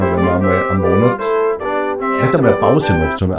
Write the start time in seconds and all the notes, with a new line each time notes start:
0.00 C4 E4 G4 C5
0.16 F4 D5
0.40 G4 C5 E5
0.76 G3 B4
0.83 D5
1.01 F4
1.17 A3 E4 A4 C5
1.59 B3 D4 G4 D5
1.99 C4 E5
2.39 G3 B3 D5
2.59 A3 C4
2.80 B3 D4 G5
2.99 C4 E4